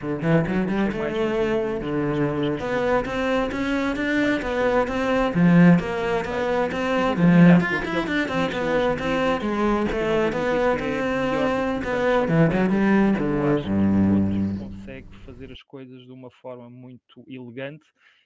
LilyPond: \new Staff \with { instrumentName = "cello" } { \time 4/4 \tempo 4 = 132 d8 e8 fis8 g8 a2 | d4.~ d16 b4 c'4 cis'16~ | cis'8. d'4 b4 c'4 f16~ | f8. ais4 b4 c'4 f16~ |
f8. f'8 e'8 d'8 c'8 b4 c'16~ | c'8. gis4 a4 b4 c'16~ | c'2 b4 e8 fis8 | g4 d4 g,2 | }